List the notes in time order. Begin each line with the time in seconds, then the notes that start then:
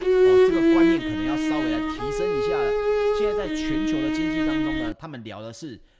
0.01 F#4
0.50 E4
0.98 D#4
1.98 G#4
3.44 D#4